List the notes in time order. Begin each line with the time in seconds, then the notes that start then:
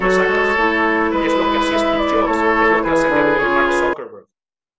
0.00 F#3 F#4 A4 C#5
0.28 G#3
0.56 A3 E4
1.10 G#3 B4
1.70 E5
1.98 D5
2.25 A3 A4 C#5
2.83 E3 G#4 B4
3.08 D3
3.38 C#3 F4 C#5
3.67 B4